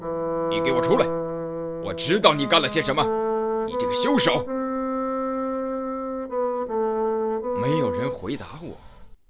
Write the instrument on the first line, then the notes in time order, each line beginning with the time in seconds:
bassoon
0.00 E3
2.21 G#3
2.96 A3
3.69 B3
4.45 C4
6.29 B3
6.67 A3
7.40 B3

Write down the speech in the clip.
你给我出来！我知道你干了些什么，你这个凶手！没有人回答我，